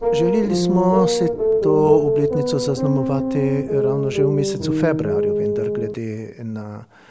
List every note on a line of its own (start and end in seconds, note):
0.01 0.47 A#3
0.49 0.91 F3
0.91 1.37 A#3
1.38 1.61 A3
1.61 1.83 G3
1.85 2.30 A3
2.30 2.76 B3
2.76 3.67 C4
3.67 4.13 G#3
4.13 4.59 G3
4.59 5.02 D#3
5.02 5.94 G#3